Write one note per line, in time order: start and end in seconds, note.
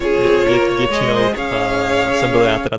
0.00 0.21 C#4
0.00 0.88 F4
0.00 0.46 G#4
0.00 0.88 C#5
0.23 0.46 C4
0.46 0.88 A#3
0.46 0.68 A#4
0.68 1.13 C#5
0.88 1.34 G#3
0.88 2.67 G#4
0.88 1.36 D#5
1.13 1.34 C5
1.34 2.67 C#4
1.34 2.67 C#5
1.34 2.67 F5